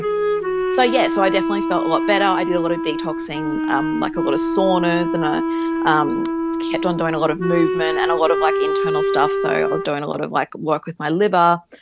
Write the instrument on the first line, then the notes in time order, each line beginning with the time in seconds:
clarinet
0.00 G#4
0.41 F#4
0.81 E4
3.30 D#4
4.11 E4
7.38 F#4
8.22 G4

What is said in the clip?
Mm. So yeah, so I definitely felt a lot better. I did a lot of detoxing, um, like a lot of saunas, and a um, kept on doing a lot of movement and a lot of like internal stuff. So I was doing a lot of like work with my liver,